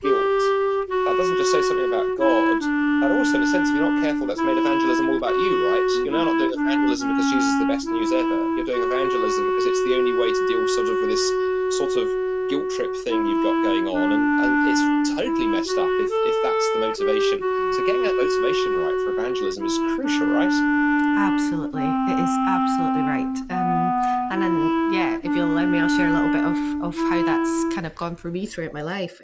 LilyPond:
\new Staff \with { instrumentName = "clarinet" } { \time 4/4 \tempo 4 = 69 g'4 fis'4. e'8 d'4~ | d'4 e'4 fis'4 e'8 d'8 | cis'4 e'4 fis'2~ | fis'2. e'4 |
d'4. e'8 fis'8 a'4 g'8 | fis'2~ fis'8 e'8 d'4~ | d'4 c'2 b4 | e'4 d'2 e'4 | }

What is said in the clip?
guilt, that doesn't just say something about God. That also, in a sense, if you're not careful, that's made evangelism all about you, right? Mm-hmm. You're now not doing evangelism because Jesus is the best news ever. You're doing evangelism because it's the only way to deal sort of with this sort of guilt trip thing you've got going on and and it's totally messed up if if that's the motivation mm. so getting that motivation right for evangelism is crucial right Absolutely, it is absolutely right. Um, and then, yeah, if you'll allow me, I'll share a little bit of of how that's kind of gone for me throughout my life.